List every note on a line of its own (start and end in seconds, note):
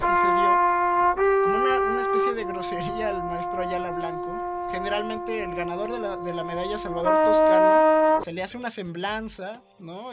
0.01 1.17 F4
1.17 2.34 G4
2.34 7.04 F4
7.04 8.21 D#4